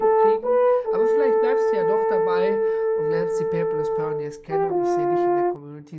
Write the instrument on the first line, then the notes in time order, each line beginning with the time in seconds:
horn
0.00 A4
0.42 B4
0.85 A4
4.49 G4
4.70 F4